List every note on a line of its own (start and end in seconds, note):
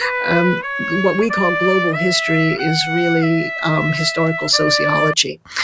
0.00 0.62 B4
0.62 1.26 C#5
1.29 1.92 D5
1.92 2.57 E5
2.58 3.22 F#5
3.22 4.51 E5
4.52 5.13 D5